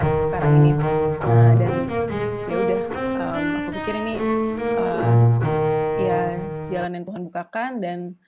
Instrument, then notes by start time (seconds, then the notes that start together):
double bass
0.01 D#3
0.42 D3
0.81 D#3
1.25 A#2
1.68 C4
1.88 A#3
2.09 G#3
2.49 A#3
2.93 C4
3.34 D4
3.72 D#4
4.18 A3
4.57 A#3
5.01 A#2
5.43 D#3